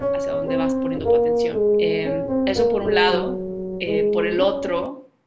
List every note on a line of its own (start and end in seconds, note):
0.00 0.47 C#4
0.47 0.98 C4
1.04 1.53 A#3
1.53 2.04 G#3
2.04 2.28 C#4
2.28 2.54 C4
2.55 2.81 A#3
2.85 3.09 G#3
3.09 3.86 F#3
3.86 4.37 G#3
4.37 4.86 C#4